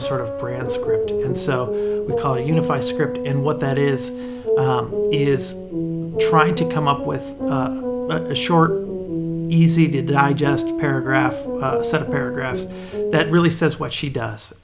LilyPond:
\new Staff \with { instrumentName = "tuba" } { \time 4/4 \tempo 4 = 144 cis'4. b8 a8 gis8 fis4 | gis4 ais4 b2~ | b2~ b8. a4 gis16~ | gis8. fis4 e4 a4 b16~ |
b8. cis'4 c'4 b4~ b16~ | b8. g8 fis8 e2~ e16~ | e4 e'4. dis'8 cis'8 b8 | ais4 b4 fis4 gis4 | }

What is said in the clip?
sort of brand script and so we call it a unify script and what that is um, is trying to come up with a short, easy to digest paragraph, uh, set of paragraphs that really says what she does.